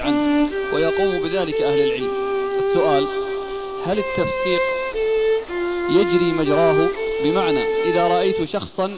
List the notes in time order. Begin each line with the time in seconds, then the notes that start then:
0.02 D4
0.50 G4
1.50 A4
1.98 G4
3.94 C5
4.93 A4
5.48 F4
6.44 G4
6.95 A4